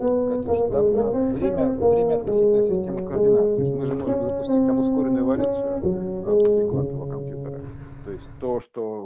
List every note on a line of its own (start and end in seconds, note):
0.00 0.44 B3
0.47 0.69 A#3
0.70 0.92 G#3
0.94 1.13 A#3
1.13 1.35 C4
1.41 1.56 C#4
1.56 1.79 C4
1.80 2.25 A#3
2.26 2.68 G#3
2.68 3.13 F#3
3.14 3.58 G#3
3.58 4.02 C#3
4.06 4.46 C#4
4.46 5.35 C4
5.37 5.81 C#4
5.83 6.25 F#3
6.25 6.69 G#3
6.72 7.61 C#3